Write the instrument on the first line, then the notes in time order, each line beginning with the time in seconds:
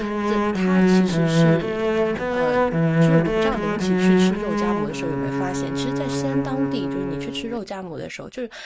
cello
0.00 G#3
0.54 F#3
1.11 E3
1.60 A3
2.18 B3
2.71 E3
3.25 A3
3.54 G#3
3.79 F#3
4.33 G#3
4.88 C#3